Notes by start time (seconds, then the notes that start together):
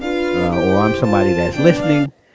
0.00 D4 F4 B4 F5
0.50 E4 G4 C5 G5
1.03 F4 A5
1.52 B3 D4 D5 G5
1.81 F5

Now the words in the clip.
uh, or I'm somebody that's listening.